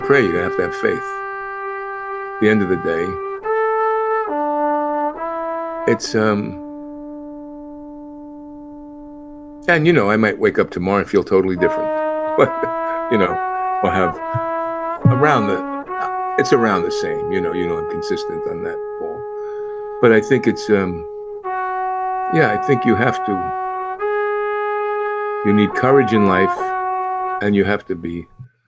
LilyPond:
\new Staff \with { instrumentName = "trombone" } { \time 4/4 \tempo 4 = 70 g'1 | a'4 d'4 e'4 d'4~ | d'1~ | d'4. dis'4 e'4 fis'8~ |
fis'8 e'4 cis'4 fis'4 gis'8~ | gis'1~ | gis'4 fis'2. | gis'2 fis'8 f'8 fis'4 | }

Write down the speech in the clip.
pray. You have to have faith. At the end of the day, it's um and you know, I might wake up tomorrow and feel totally different. But you know, we'll have around the it's around the same. You know, you know, I'm consistent on that ball. But I think it's um yeah, I think you have to you need courage in life and you have to be,